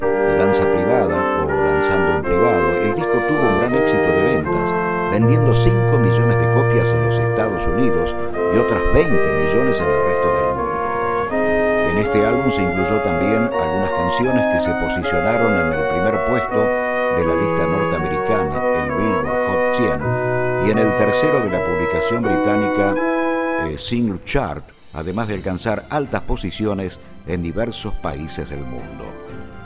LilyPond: <<
  \new Staff \with { instrumentName = "trumpet" } { \time 4/4 \tempo 4 = 81 g'4. a'8 ais'4 c''4 | d''4 dis''4 c''4 d''4~ | d''2.~ d''16 dis''8.~ | dis''2~ dis''16 cis''4 dis''8.~ |
dis''16 f''2 ais''4 gis''8 fis''16~ | fis''16 f''4 fis''8 e''8 dis''4 cis''8.~ | cis''4 dis''8 cis''8 dis''4 b'4 | dis''4 e''4 fis''4 gis''4 | }
  \new Staff \with { instrumentName = "horn" } { \time 4/4 d'2 g'4 f'4~ | f'4 g'4 f'2~ | f'1~ | f'16 ais'4 c''4 ais'4 gis'8.~ |
gis'4~ gis'16 cis''2 dis''8.~ | dis''16 cis''2 b'4.~ b'16~ | b'16 ais'8. b'8 ais'8 b'4 fis'4 | b'4 ais'4 b'2 | }
  \new Staff \with { instrumentName = "trombone" } { \time 4/4 ais4. c'8 d'4 c'4 | ais8 a8 ais4 a4 ais4~ | ais2.~ ais16 c'8.~ | c'16 g'4 f'2 dis'8.~ |
dis'16 cis'4 gis'4 fis'8 f'8 dis'8.~ | dis'16 gis'4 fis'2 gis'8.~ | gis'16 fis'4~ fis'16 e'8 fis'4 dis'4 | fis'4 e'4 fis'4 e'4 | }
  \new Staff \with { instrumentName = "tuba" } { \time 4/4 g2. a4 | ais4 dis4 f4 ais,4~ | ais,2 ais4~ ais16 a8.~ | a16 g4 a4 ais4 c'8.~ |
c'16 cis'4. c'8 ais4 c'8.~ | c'16 cis'8 b8 ais4 b4 e8.~ | e16 fis8. b2 b,4 | b4 cis'4 dis'4 e'4 | }
>>